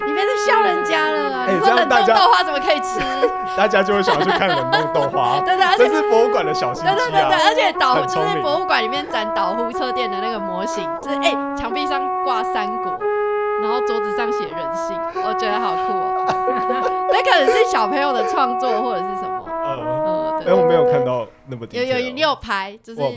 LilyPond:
\new Staff \with { instrumentName = "trombone" } { \time 4/4 \tempo 4 = 91 gis'2 fis'2~ | fis'2~ fis'8. e'4 fis'16~ | fis'8. gis'4 fis'8 e'8 dis'4 fis'16~ | fis'4.~ fis'16 e'4 fis'4 e'16~ |
e'8. cis'4 fis'2 gis'16~ | gis'2 e'4 fis'4~ | fis'1~ | fis'4. e'8 dis'4 b4 | }